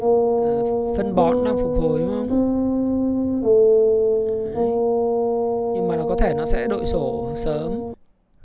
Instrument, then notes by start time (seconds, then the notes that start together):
tuba
0.00 A#3
1.15 B3
2.30 C4
3.42 A3
4.54 A#3